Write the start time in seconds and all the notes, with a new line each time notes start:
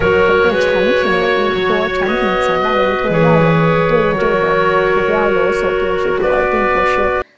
0.00 F#3 F#4 A#4 C#5
0.50 G#3 B4
1.01 A#3 C#5
1.54 F#3
2.07 B3 D#5
2.61 B4
3.09 E3 G#4 C#5
4.12 F#3 F#4 A#4
6.20 B3 B4 D5